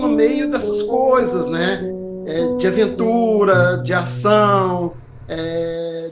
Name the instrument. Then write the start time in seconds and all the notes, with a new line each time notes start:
tuba
0.00 D4
0.60 G#3
0.88 A#3
1.19 B3
1.78 F#3
2.38 B3
2.96 F#3
3.52 B2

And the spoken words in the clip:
no meio dessas coisas, né, é, de aventura, de ação, é,